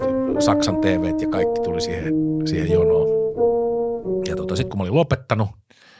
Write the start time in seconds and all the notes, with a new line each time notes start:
0.00 C4
0.35 D4
0.67 D#4
1.35 A#3
2.01 D#3
2.68 A3
3.36 A#3
4.04 F#3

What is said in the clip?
Saksan TV ja kaikki tuli siihen, siihen jonoon. Ja tota, sitten kun mä olin lopettanut,